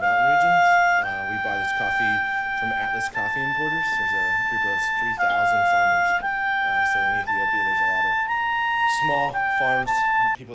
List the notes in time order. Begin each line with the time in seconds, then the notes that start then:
0.00 F5
1.03 G5
3.13 A5
5.17 F5
6.21 G5
7.25 A5
8.27 A#5
9.32 G5
9.86 A5